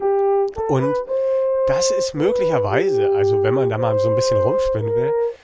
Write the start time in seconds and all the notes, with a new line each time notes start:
0.00 G4
0.55 A4
0.79 B4
1.07 C5
2.16 B4
2.68 G4
3.75 C5
4.80 A#4